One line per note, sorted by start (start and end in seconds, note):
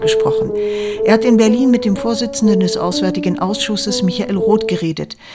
0.00 0.47 A3
0.47 0.95 G#3
0.95 1.44 A3
1.45 1.94 B3
1.94 2.42 C#4
2.42 2.90 A3
2.90 3.38 D4
3.38 3.86 C#4
3.87 4.35 B3
4.37 4.82 A3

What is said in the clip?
gesprochen. Er hat in Berlin mit dem Vorsitzenden des Auswärtigen Ausschusses Michael Roth geredet,